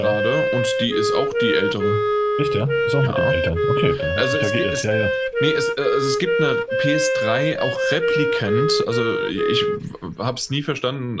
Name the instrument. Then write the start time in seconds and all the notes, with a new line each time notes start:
clarinet
0.00 C5
0.88 G#4
1.31 A#4
1.77 G#4
2.66 A#4
3.12 C5
3.53 G#4
3.98 C#5
4.87 C5
5.32 A#4
5.77 G#4
6.22 A#4
6.67 C5
7.56 C#5
7.76 C5
7.98 A#4
8.44 G#4
8.87 A#4
9.35 G#4